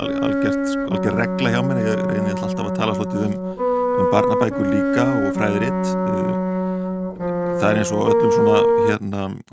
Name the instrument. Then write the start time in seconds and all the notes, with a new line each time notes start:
bassoon
0.00 C#4
0.88 F#3
3.56 B3
4.49 C#4
5.34 F#3
7.18 F3
8.04 A#3